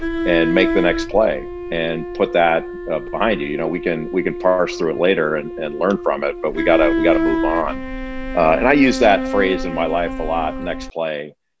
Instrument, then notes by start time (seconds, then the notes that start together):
viola
0.00 E4
1.08 F4
6.55 E4
7.66 C4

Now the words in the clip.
and make the next play and put that uh, behind you. You know, we can we can parse through it later and, and learn from it, but we gotta we gotta move on. Uh, and I use that phrase in my life a lot. Next play,